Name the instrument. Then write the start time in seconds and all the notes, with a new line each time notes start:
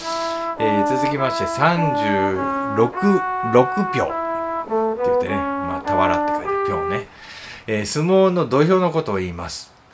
trombone
0.00 E4
0.57 D4
1.17 E4
1.75 D4
2.34 C#4
2.93 F#4
4.08 E4
4.68 A3
4.96 B3
5.25 C#4
5.85 D4
6.45 G4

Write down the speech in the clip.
えー続きまして36 六票って言ってねまあ俵って書いた票ね、えー相撲の土俵のことを言います、